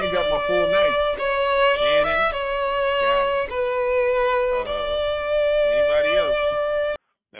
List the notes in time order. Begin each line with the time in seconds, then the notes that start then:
0.00 D5
1.19 C#5
1.76 D5
2.03 E5
2.32 C#5
3.49 B4
4.65 D5